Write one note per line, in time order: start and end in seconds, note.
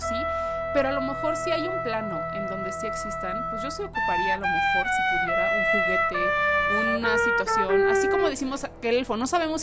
0.00 3.94 E5
3.94 4.38 A5
4.42 4.84 G5
4.84 5.27 F#5
5.27 6.13 E5
6.13 7.00 D5
7.02 7.45 A#4
7.46 7.68 A4
7.68 8.34 G4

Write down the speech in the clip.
sí, pero a lo mejor si hay un plano en donde sí existan, pues yo se ocuparía a lo mejor si pudiera un juguete, una situación, así como decimos que el elfo, no sabemos